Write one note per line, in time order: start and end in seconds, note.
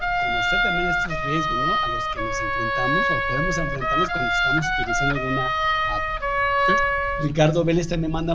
0.00 1.08 F5
1.09 2.16 D#5
2.16 3.78 C#5
3.80 4.07 D#5
4.07 4.61 F5
4.61 4.86 F#5
4.86 5.13 F5
5.14 6.20 D#5
6.20 7.28 C#5